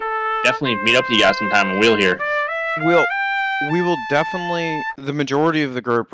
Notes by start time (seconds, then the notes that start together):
0.00 A4
0.64 C5
2.18 D5
2.48 E5
2.79 F5
3.09 G5
3.69 A5